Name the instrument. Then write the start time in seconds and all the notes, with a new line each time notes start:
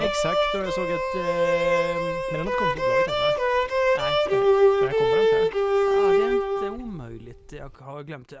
violin
0.00 D5
0.64 C5
2.45 B4
2.77 C5
3.08 D5
3.37 B4
3.69 C5
3.98 D5
4.28 G4
4.90 A4
5.52 G4